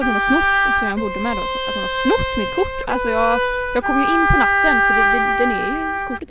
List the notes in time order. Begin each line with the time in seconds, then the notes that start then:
0.00 G4
0.96 C5
2.88 B4
3.81 G4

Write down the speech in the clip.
att hon har snott, som jag bodde med då, att hon har snott mitt kort. Alltså jag, jag kom ju in på natten så det, det, den är ju, kortet